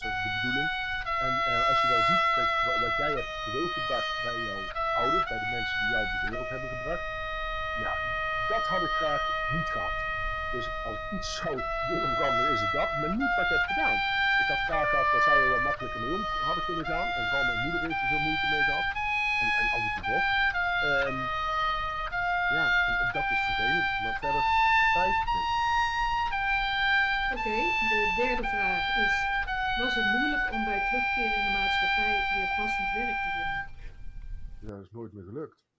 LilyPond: \new Staff \with { instrumentName = "oboe" } { \time 4/4 \tempo 4 = 57 fis''4 e''2 dis''4~ | dis''8 e''8 fis''4 dis''2~ | dis''2. e''4~ | e''8 f''8 g''4 d''4 dis''4 |
f''4 g''4 gis''4 g''8 f''8 | dis''4 f''4 g''4 a''4 | ais''4 g''4 a''4 g''4 | fis''4 g''2. | }